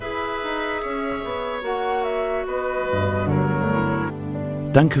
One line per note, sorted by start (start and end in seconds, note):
0.00 0.42 E4
0.00 1.61 G#4
0.00 0.82 B4
0.00 1.61 E5
0.43 0.84 D#4
0.82 1.24 C#4
0.82 2.46 C#5
1.24 1.62 B3
1.61 2.44 A#3
1.61 3.66 F#4
1.61 2.03 F#5
2.03 2.44 E5
2.46 3.28 B3
2.46 3.29 B4
2.46 3.28 D#5
3.28 4.10 F#3
3.28 4.10 A#4
3.28 4.10 C#5
3.71 4.10 E4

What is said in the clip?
Namen. Amen. Danke